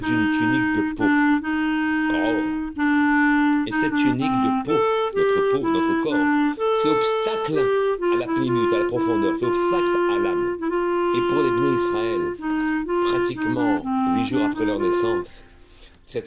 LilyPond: \new Staff \with { instrumentName = "clarinet" } { \time 4/4 \tempo 4 = 126 dis'2 d'4 dis'4~ | dis'4.~ dis'16 d'2 dis'16~ | dis'16 d'8 c'4 a'4 g'4 e'16~ | e'8. d'4 a'2 g'16~ |
g'8. f'8 e'8 f'4 e'4 f'16~ | f'2~ f'16 e'16 f'4.~ | f'2 dis'4 f'4 | dis'8 d'8 c'4 d'8 dis'8 f'4 | }